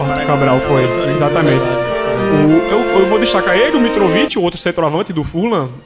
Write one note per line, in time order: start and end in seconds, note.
0.00 1.22 A3
0.00 0.63 C4
0.00 1.23 C5
0.00 0.65 F5
0.63 1.85 F4
0.63 1.24 D#5
1.23 1.85 A#3
1.23 2.48 A#4
1.23 2.16 D5
1.87 2.18 A3
1.87 2.47 G4
2.16 2.47 G3
2.16 2.46 D#5
2.47 3.07 A3
2.47 3.69 F4
2.47 3.40 C5
2.47 3.09 F5
3.07 3.68 A#3
3.07 3.71 D5
3.40 4.01 A#4
3.68 4.28 C4
3.68 4.28 D#4
3.68 4.28 D#5
4.01 4.28 A4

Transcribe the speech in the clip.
O Arthur Cabral foi, exatamente. É verdade, é verdade. O, eu, eu, vou destacar ele, o Mitrovic, o outro centroavante do Fulham,